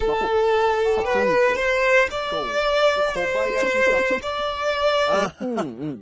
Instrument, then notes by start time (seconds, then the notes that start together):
violin
0.00 A4
1.04 B4
1.56 C5
2.11 D5
3.15 C5
4.22 D5